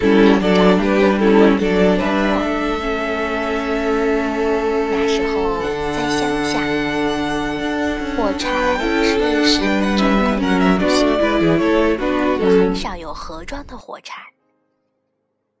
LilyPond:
<<
  \new Staff \with { instrumentName = "violin" } { \time 4/4 \tempo 4 = 150 a'4 d''4 b'4 a'4 | d''4 e''2.~ | e''1~ | e''2 fis''2~ |
fis''1~ | fis''4 g''2 fis''4 | g''8 fis''8 e''4 fis''8 e''8 d''4~ | d''4 cis''4 b'4 a'4 | }
  \new Staff \with { instrumentName = "violin" } { \time 4/4 e'4 a'4 g'4 e'4 | a'4 b'4 a'2~ | a'1~ | a'1~ |
a'1~ | a'4 b'4 a'2 | b'2 ais'4 fis'4 | b'8 gis'8 a'4 fis'2 | }
  \new Staff \with { instrumentName = "viola" } { \time 4/4 cis'4 d'2 cis'4 | d'2. cis'4~ | cis'1~ | cis'2 d'2~ |
d'1~ | d'2 e'4 d'4~ | d'4 cis'8 b8 cis'4 d'4 | e'2 d'4 cis'4 | }
  \new Staff \with { instrumentName = "cello" } { \time 4/4 g4 fis4 g2 | fis4 g4 a2~ | a1~ | a2 d2~ |
d2. d'4 | cis'4 b4 cis'4 d'4 | g2 fis4 b8 a8 | gis8 e8 a4 b4 fis4 | }
>>